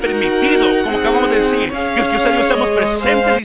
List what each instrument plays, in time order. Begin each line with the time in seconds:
0.00 cello D#4, viola F#4, violin A#4 F#5
0.85 cello C4, viola D#4, violin G#4
1.68 cello C#4, viola G#4, violin C#5 F5
2.54 cello G#3, violin D#5
2.99 violin C5 F5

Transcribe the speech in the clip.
permitido, como acabamos de decir, que, que usted y yo seamos presentes y